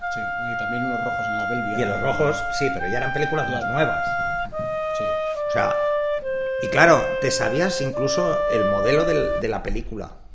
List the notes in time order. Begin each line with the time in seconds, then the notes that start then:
0.00 F5
2.78 G5
3.60 F5
4.51 D#5
5.35 D5
6.21 C5
7.92 D5